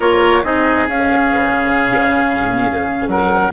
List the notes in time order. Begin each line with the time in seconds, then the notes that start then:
0.00 A#3 F4 A#4 C#5
0.43 C4 D#4 G#4 D#5
0.88 C#4 F5
1.33 C#3
3.07 F#3 A#4 F#5